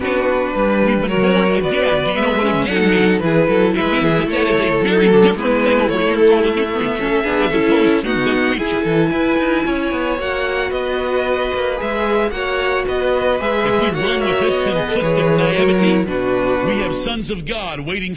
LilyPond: <<
  \new Staff \with { instrumentName = "violin" } { \time 4/4 \tempo 4 = 112 b'2 cis''4 d''4 | e''4 fis''4 b'4 e''4 | cis''4 a'4 b'4 cis''8 a'8 | e''2. fis''4 |
gis''2. fis''4 | dis''2 e''4 fis''4 | dis''4 e''4 fis''8 e''8 dis''4 | cis''2 b'2 | }
  \new Staff \with { instrumentName = "violin" } { \time 4/4 fis'4 b'4 ais'4 b'4~ | b'4 a'4 gis'8 a'8 b'8 gis'8 | a'2 e'2~ | e'4 a'8 gis'8 a'4 fis'4 |
gis'8 a'8 b'4 cis''2 | b'2. cis''4 | b'2 cis''4. b'8~ | b'4 ais'4 fis'2 | }
  \new Staff \with { instrumentName = "viola" } { \time 4/4 d'2 fis'2 | b8 cis'8 dis'4 e'2~ | e'4. d'8 b4 a4~ | a8 b8 cis'8 d'8 e'4 b4 |
e'2. fis'4~ | fis'2 gis'4 fis'4~ | fis'4 gis'4 fis'4. gis'16 a'16 | gis'4 fis'8 e'8 d'2 | }
  \new Staff \with { instrumentName = "cello" } { \time 4/4 b4 g4 fis4 b4 | gis4 fis4 e8 fis8 gis8 e8 | a4 fis4 gis4 a4~ | a4. b8 cis'4 dis'4 |
e'8 e8 e'8 dis'8 cis'8 b8 ais4 | b4. ais8 gis4 ais4 | b4 gis4 ais4 b4 | e4 fis4 b,2 | }
>>